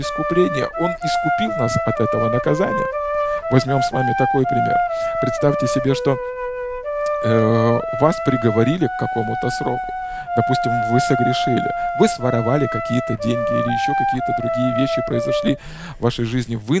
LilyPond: \new Staff \with { instrumentName = "flute" } { \time 4/4 \tempo 4 = 123 d''4. e''8 f''4 e''4 | d''4 c''4 d''4 e''8 f''8 | g''4 f''4 e''4 d''4 | b'2 d''2 |
e''2 fis''2~ | fis''4 f''2.~ | f''4 e''2 d''4 | g''4 f''8 e''4. d''4 | }